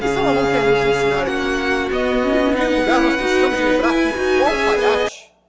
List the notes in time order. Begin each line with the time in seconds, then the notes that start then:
0.00 C#3 C#4 G#4 F5
1.24 A#3 F#4 F#5
1.91 B3 D#5
2.22 C#4
2.54 D#4 B4 F#5
2.85 C#4 E4
3.19 D#4 F#4
3.51 B3 D#4
3.80 E4 G#5
4.14 D#4 F#4
4.45 C#4 G#4 E5
4.74 B3 D#5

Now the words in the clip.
que Salomão quer nos ensinar aqui? Em primeiro lugar, nós precisamos lembrar que o alfaiate,